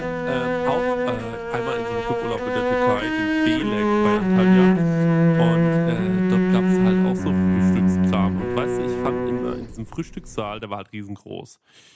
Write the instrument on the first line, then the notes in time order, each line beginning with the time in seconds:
cello
0.00 B3
1.19 A#3
2.38 B3
2.99 D#4
3.61 G#3
4.21 F#3
4.76 E3
5.98 F#3
7.18 F#2
8.38 B2